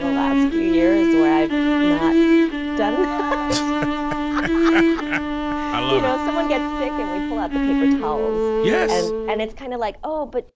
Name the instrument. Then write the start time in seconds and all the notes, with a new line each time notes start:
viola
0.00 C#4
0.51 E4
1.49 D4
1.99 E4
2.50 D4
4.47 E4
5.00 D4
7.50 C#4
7.99 A3